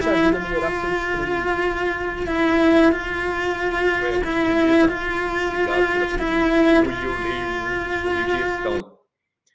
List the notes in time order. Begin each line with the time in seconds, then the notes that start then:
0.00 E4
0.32 F4
2.26 E4
2.92 F4
4.24 E4
4.88 F4
6.19 E4
6.85 F4